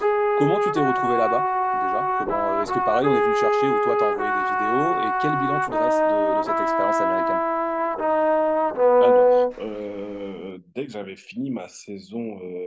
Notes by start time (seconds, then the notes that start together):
0.00 G#4
0.75 F#4
2.29 E4
2.67 F#4
3.03 G#4
4.18 F#4
5.70 D#4
6.46 E4
7.98 D#4
8.74 B3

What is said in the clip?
Comment tu t'es retrouvé là-bas déjà? Comment euh, Est-ce que pareil, on est venu chercher ou toi, tu as envoyé des vidéos? Et quel bilan tu dresses de, de cette expérience américaine? Alors, euh, dès que j'avais fini ma saison